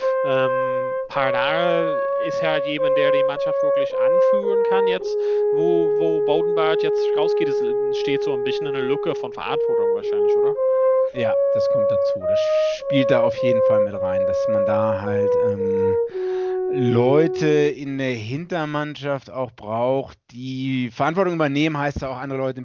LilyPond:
\new Staff \with { instrumentName = "horn" } { \time 4/4 \tempo 4 = 108 c''2 cis''2~ | cis''4 c''4 cis''4 c''4 | ais'4 gis'2.~ | gis'1~ |
gis'4 ais'4 gis'4 c''4 | cis''2 dis''4 cis''4 | c''4 cis''2 b'4 | ais'4 fis'2. | }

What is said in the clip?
Ähm, Paranara ist halt jemand, der die Mannschaft wirklich anführen kann jetzt, wo, wo Bowden Barrett jetzt rausgeht. Es steht so ein bisschen eine Lücke von Verantwortung wahrscheinlich, oder? Ja, das kommt dazu. Das spielt da auf jeden Fall mit rein, dass man da halt ähm, Leute in der Hintermannschaft auch braucht, die Verantwortung übernehmen, heißt ja auch andere Leute ein